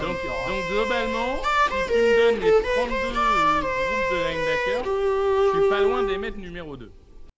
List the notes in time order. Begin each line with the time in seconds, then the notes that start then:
0.00 C5
1.43 D5
1.70 C5
1.88 A#4
2.41 A4
2.64 B4
2.89 C5
3.14 D5
3.61 C5
4.32 B4
4.84 G4